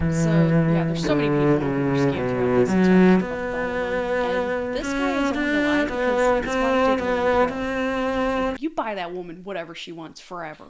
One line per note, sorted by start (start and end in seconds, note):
0.00 1.03 E3
1.08 1.61 D3
1.61 2.15 C#3
2.16 2.67 B2
2.67 3.20 F#3
3.20 4.81 B3
4.81 5.34 C#4
5.34 5.88 D4
5.88 6.42 B3
6.46 6.99 C4
6.99 7.48 B3
7.48 8.55 C4